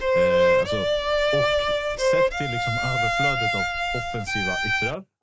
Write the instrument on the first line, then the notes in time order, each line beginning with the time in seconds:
violin
0.00 C5
0.65 D5
1.97 C5
2.30 F5
4.26 G5